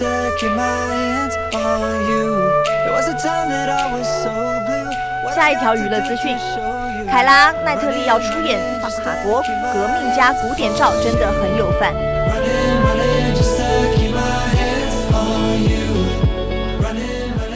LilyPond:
\new Staff \with { instrumentName = "flute" } { \time 4/4 \tempo 4 = 136 d''2 e''4. d''8 | cis''4 d''4 e''4 fis''4~ | fis''4 e''2 fis''4~ | fis''1 |
g''4 e''2.~ | e''4 fis''2. | d''2. e''4 | c''2 b'4 a'4 | }